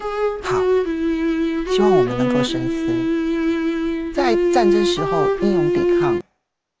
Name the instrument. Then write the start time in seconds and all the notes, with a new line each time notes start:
viola
0.00 G#4
0.43 F#4
0.85 E4
1.66 F#4
2.06 B3
2.48 E4
4.15 F4
4.96 G4
5.38 F4